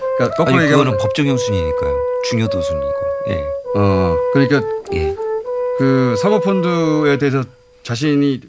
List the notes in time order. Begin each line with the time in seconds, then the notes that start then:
0.00 C5
0.29 E5
0.60 D5
0.88 C5
1.24 B4
2.43 C#5
3.64 B4
4.53 A4
4.87 G4
5.16 A4
5.44 B4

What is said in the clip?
그러니까 거꾸로 아니 얘기하면 그거는 법정형 순이니까요. 중요도 순이고. 예. 어 그러니까 예. 그 사모펀드에 대해서 자신이